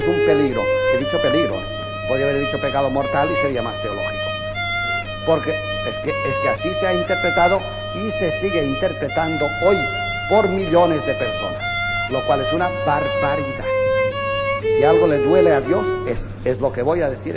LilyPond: \new Staff \with { instrumentName = "violin" } { \time 4/4 \tempo 4 = 119 gis'4 c''4 d''4 dis''4~ | dis''2 cis''4 dis''4~ | dis''4 f''4 dis''2 | cis''4 dis''4 f''4 dis''4~ |
dis''2 f''2~ | f''4 dis''2 f''4 | dis''4 cis''2 c''4 | cis''4 a'4 gis'4 fis'4 | }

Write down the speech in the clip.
es un peligro, he dicho peligro, ¿eh? podría haber dicho pecado mortal y sería más teológico. Porque es que, es que así se ha interpretado y se sigue interpretando hoy por millones de personas lo cual es una barbaridad. Si algo le duele a Dios, es, es lo que voy a decir